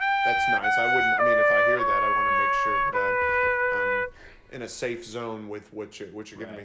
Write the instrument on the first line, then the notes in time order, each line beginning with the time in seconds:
trumpet
0.00 G5
0.62 F#5
1.18 D5
1.78 C#5
2.93 B4